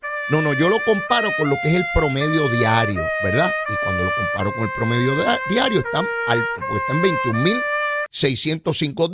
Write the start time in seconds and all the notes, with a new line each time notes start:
0.02 D5
1.08 D#5
1.44 F5
2.19 D5
2.95 D#5
3.65 D5
4.39 C5
5.84 A#4
6.61 C5
7.32 D5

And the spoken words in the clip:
No, no, yo lo comparo con lo que es el promedio diario, ¿verdad? Y cuando lo comparo con el promedio diario, está alto, porque está en 21.605.